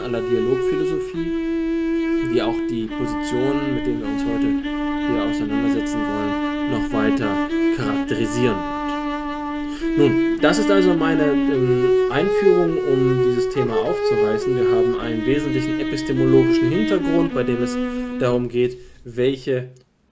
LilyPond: \new Staff \with { instrumentName = "viola" } { \time 4/4 \tempo 4 = 104 fis'2 e'2~ | e'4 d'2 cis'4 | d'4. cis'8 d'2 | cis'8 d'8 e'8 cis'8 d'2~ |
d'4 e'4 d'4 cis'4 | fis'4 gis'4 fis'4. gis'16 a'16 | gis'4 fis'4 dis'2 | e'4 dis'8 cis'8 b2 | }